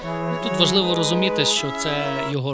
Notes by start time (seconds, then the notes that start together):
0.00 E3 E4 G#4 C#5
0.41 F#3
0.79 G#3 D#4 B4
1.55 E4 E5
1.61 C#4
1.99 A#4